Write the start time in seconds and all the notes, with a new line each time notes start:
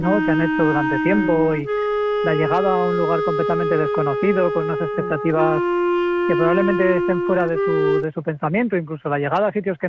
0.00 D#4
1.64 G#4
5.35 F4
7.51 G4